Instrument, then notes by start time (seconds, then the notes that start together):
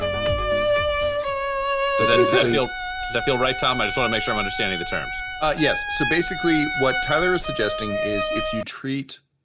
violin
0.00 D5
1.23 C#5
2.45 F#5
5.57 G#5
6.19 F#5
7.43 D#5